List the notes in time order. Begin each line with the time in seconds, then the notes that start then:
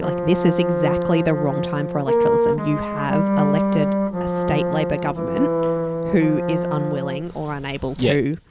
0.00 F3
2.05 A#3
2.56 G#3
3.08 G3
4.11 F3
5.13 E3
6.17 F3